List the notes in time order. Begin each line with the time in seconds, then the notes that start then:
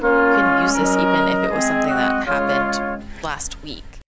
0.00 A#3 C#4 F4 C#5
0.38 G#3
0.73 F#3 A#4
0.80 D#5
1.50 G#3 C4 G#4
1.88 F#4
2.24 C#3 G#3 F4 C#5